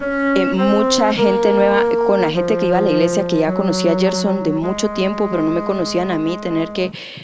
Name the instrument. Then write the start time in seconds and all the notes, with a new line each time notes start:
bassoon
0.00 C#4
0.57 C4
1.16 A#3
2.34 F3
3.45 F#3
4.62 G#3